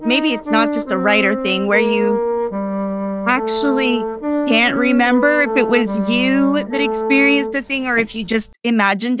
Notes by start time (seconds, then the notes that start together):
0.00 D#4
0.45 D4
0.85 C4
1.70 A#3
2.50 G3
3.34 A3
4.21 D4
4.61 C#4
5.02 B3
5.43 A3
5.85 G3
6.69 A3